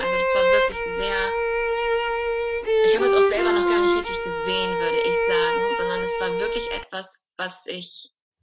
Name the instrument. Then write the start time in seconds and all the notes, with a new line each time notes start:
violin
0.00 C5
0.72 A#4
2.65 A4
2.98 G4
3.37 F4
4.03 A#4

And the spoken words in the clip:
Also das war wirklich sehr, ich habe es auch selber noch gar nicht richtig gesehen, würde ich sagen, sondern es war wirklich etwas, was ich,